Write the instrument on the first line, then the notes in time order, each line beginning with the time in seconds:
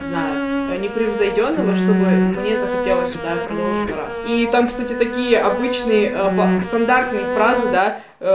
cello
0.00 C#4
0.75 A#3
1.56 F#3
2.34 B3
3.13 A#3
3.48 G#3
3.90 A#3
4.66 B3
6.23 F#3
6.62 A#3
7.03 B3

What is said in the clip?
не знаю, э, непревзойденного, чтобы мне захотелось, да, продолжить раз. И там, кстати, такие обычные, э, по- стандартные фразы, да,